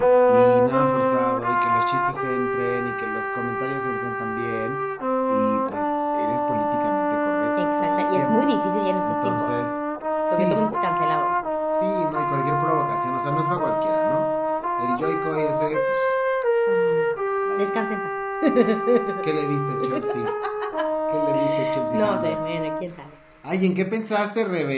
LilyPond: \new Staff \with { instrumentName = "trombone" } { \time 4/4 \tempo 4 = 84 b4 c'4 f'4 g'4~ | g'2. c'4 | d'1~ | d'2 dis'4 f'4 |
dis'4 f'2 dis'4~ | dis'8 f'8 g'8 dis'8 c''4 ais'4 | g'1 | gis'4 dis'2. | }